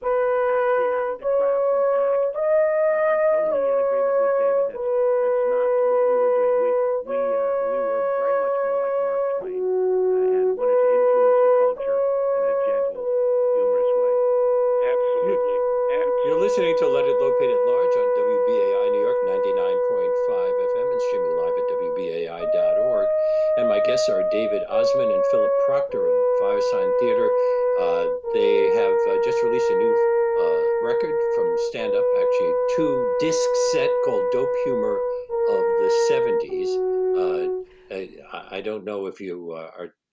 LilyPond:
\new Staff \with { instrumentName = "horn" } { \time 4/4 \tempo 4 = 51 b'4 cis''4 dis''4 cis''4 | b'2 cis''2 | fis'4 b'4 cis''4 b'4~ | b'1~ |
b'2. dis''4~ | dis''4 cis''4 b'2 | ais'2. b'4~ | b'2 ais'4 fis'4 | }